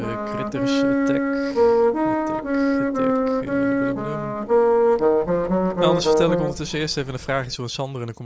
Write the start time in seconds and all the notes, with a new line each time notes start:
0.00 G#3
0.52 C#4
1.54 A#3
1.93 D#4
2.43 C#4
2.93 C4
3.45 C#4
3.95 G#3
4.47 A#3
4.98 D#3
5.26 F3
5.48 F#3
5.75 F3
6.03 D#3
6.26 F3